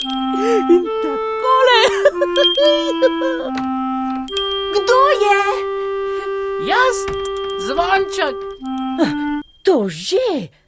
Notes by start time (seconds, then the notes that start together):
0.00 C4
0.82 A4
1.70 G4
2.11 F4
2.59 E4
3.42 C4
4.29 G4
8.58 C4
9.00 D4